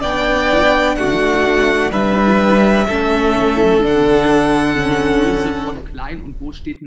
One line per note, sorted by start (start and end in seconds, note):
0.00 0.96 B3
0.00 2.88 D4
0.00 0.95 D5
0.00 0.95 G5
0.95 1.91 A3
0.95 1.91 F#4
0.95 1.90 F#5
1.91 2.87 G3
1.91 2.87 B4
1.91 3.83 E5
2.87 3.83 A3
2.87 3.82 C#4
2.87 5.73 A4
3.82 5.74 D3
3.82 4.77 D4
3.82 5.76 F#5
4.78 5.74 C#4